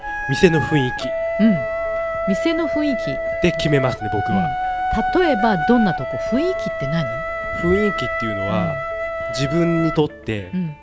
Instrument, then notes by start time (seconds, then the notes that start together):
flute
0.00 G#5
0.99 E5
3.98 F#5
5.98 E5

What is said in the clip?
店の雰囲気。うん、店の雰囲気、で決めますね僕は、うん。例えばどんなとこ雰囲気って何、雰囲気っていうのは、自分にとってうん。